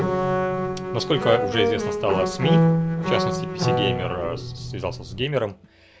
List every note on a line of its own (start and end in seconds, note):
0.00 1.21 F#3
1.21 1.51 B3
1.51 1.78 A#3
1.78 2.09 G#3
2.12 2.42 F#3
2.42 3.03 E3
3.04 3.62 F#3
3.62 4.23 B2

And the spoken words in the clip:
насколько уже известно стало СМИ, в частности, PC Gamer э, связался с геймером.